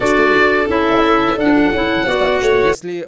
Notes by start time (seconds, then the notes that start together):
0.00 D4 F#4 A4 D5
0.68 C#4 E4 E5
1.36 D4 F#5
1.71 C#4 E4
2.06 B3 F#4 D5
2.41 A3 C#5